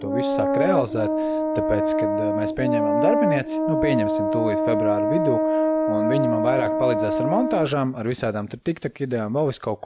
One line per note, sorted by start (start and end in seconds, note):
0.00 0.86 C#4
0.88 2.57 D#4
2.57 3.41 D4
3.41 7.70 D#4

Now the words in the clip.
to visu sāk realizēt, tāpēc, kad uh, mēs pieņēmām darbinieci, nu pieņemsim tūlīt februāra vidū, un viņi man vairāk palīdzēs ar montāžām, ar visādām tur tiktok idejām, vēl visu kaut